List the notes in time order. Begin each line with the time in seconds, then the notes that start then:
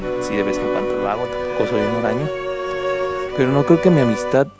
0.00 B2 D4 F#4 B4
1.10 B3 F#4 B4 D5
2.20 A#3 C#5
3.29 B3 B4 D5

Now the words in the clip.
Si de vez en cuando lo hago, tampoco soy un huraño. Pero no creo que mi amistad